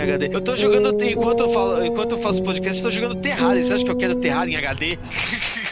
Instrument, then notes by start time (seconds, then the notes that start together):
tuba
0.00 F#3
0.57 G#3
1.15 A#3
2.27 F#3
3.38 B3